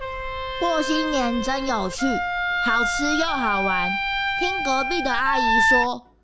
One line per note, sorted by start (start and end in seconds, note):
0.00 1.96 C5
1.97 3.27 F5
3.27 5.23 G5
5.25 5.86 A5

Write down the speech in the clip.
过新年真有趣，好吃又好玩。听隔壁的阿姨说，